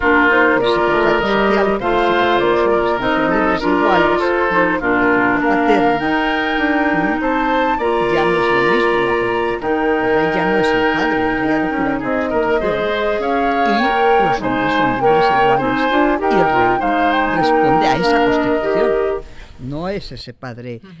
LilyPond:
<<
  \new Staff \with { instrumentName = "flute" } { \time 4/4 \tempo 4 = 100 ais'8 c''8 d''4 dis''4 f''4 | d''4 dis''4 d''4 c''4 | ais'4 f''4 g''2 | a''4 ais''2. |
g''1 | dis''2 f''4 g''4 | gis''4 g''4 gis''4 g''4 | f''8 g''16 gis''16 g''4 f''8 dis''4. | }
  \new Staff \with { instrumentName = "oboe" } { \time 4/4 f'4 ais'2 c''4~ | c''8 ais'4 a'8 ais'4 a'4 | f'4 ais'2. | c''4 d''2. |
ais'1 | gis'8 ais'8 c''4 cis''2 | c''4 cis''4 c''4 ais'4 | c''4 ais'2. | }
  \new Staff \with { instrumentName = "clarinet" } { \time 4/4 d'8 dis'8 f'4 g'4 f'4~ | f'4 dis'4 f'4. dis'8 | d'2 dis'2~ | dis'4 f'2. |
dis'1~ | dis'4 gis'2 ais'4 | dis'4 ais'4 dis'8 f'8 g'8 f'8 | dis'2 d'4 g'4 | }
  \new Staff \with { instrumentName = "bassoon" } { \time 4/4 ais4. a8 g4 a4 | ais4 c'4 d'8 dis'8 f'8 f8 | ais,4 ais4 dis'4 d'4 | c'4 ais2. |
dis2. dis'8 cis'8 | c'8 ais8 gis4 cis'4 ais4 | gis4 ais4 c'8 d'8 dis'4 | gis4 ais2 dis4 | }
>>